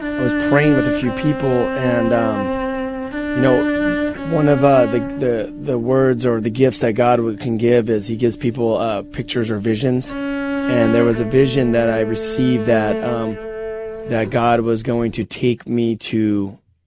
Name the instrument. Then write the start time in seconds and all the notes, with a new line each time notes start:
cello
0.00 D4
1.04 C4
3.11 D4
4.16 C#4
5.20 D4
10.09 C#4
11.13 A3